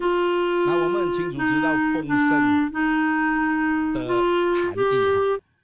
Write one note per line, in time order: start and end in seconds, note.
0.00 1.34 F4
1.36 2.03 D#4
2.06 2.71 D4
2.71 4.05 D#4
4.05 4.73 F4
4.74 5.39 G4